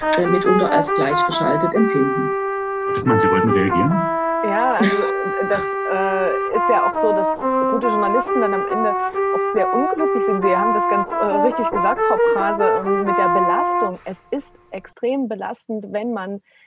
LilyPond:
\new Staff \with { instrumentName = "trombone" } { \time 4/4 \tempo 4 = 138 dis'8 g'8 gis'8 d'8 g'8 f'8 e'4 | g'2. a'4 | g'8 f'8 e'2 g'4~ | g'2. f'4 |
dis'4 c'4 f'4 g'4 | fis'4 g'4 fis'4 g'4 | f'4. e'8 d'8 e'8 f'8 a'8 | ais'8 e'8 a'8 g'8 f'2 | }